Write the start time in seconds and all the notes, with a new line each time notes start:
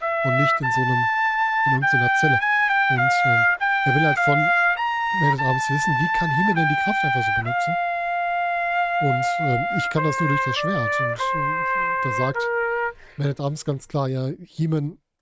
0.00 E5
0.62 A5
1.81 G5
2.40 G#5
2.69 G5
2.97 F5
3.59 G5
4.16 F5
4.76 A#5
5.38 A5
6.55 G5
7.44 F5
9.96 C5
10.56 D5
11.18 C5
12.34 A#4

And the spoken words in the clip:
und nicht in so einem, in irgendeiner Zelle. Und ähm, er will halt von Man at Arms wissen, wie kann He-Man denn die Kraft einfach so benutzen? Und ähm, ich kann das nur durch das Schwert. Und äh, da sagt Man at Arms ganz klar, ja, He-Man